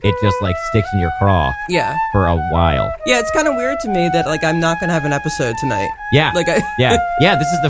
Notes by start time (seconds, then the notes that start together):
0.02 B4
0.44 E5
0.84 F#5
1.26 G#5
1.72 A5
2.11 G#5
2.35 F#5
2.54 E5
2.99 D#5
3.42 E5
3.84 F#5
4.26 G#5
5.52 A5
5.97 G#5
6.82 F5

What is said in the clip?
it just like sticks in your craw Yeah. for a while. Yeah. It's kind of weird to me that like I'm not gonna have an episode tonight. Yeah. Like I. yeah. Yeah. This is the